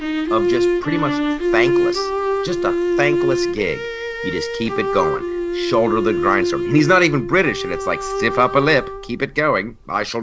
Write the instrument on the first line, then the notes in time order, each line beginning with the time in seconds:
viola
0.00 D#4
0.26 F4
0.84 D4
1.39 F4
1.94 G4
2.47 F4
3.57 A#4
4.68 G4
5.19 F4
7.43 G4